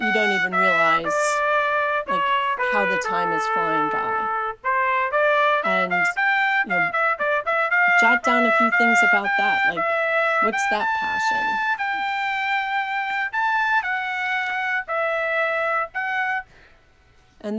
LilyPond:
\new Staff \with { instrumentName = "trumpet" } { \time 4/4 \tempo 4 = 117 fis''4 e''4 d''2 | cis''4 b'4 a'2~ | a'4 c''4 d''4 e''8 f''8 | g''4 f''8 e''8 d''8 e''8 f''4 |
e''4 f''4 g''4 e''4~ | e''8 g''8 a''2 g''4~ | g''2 a''4 fis''4~ | fis''4 e''2 fis''4 | }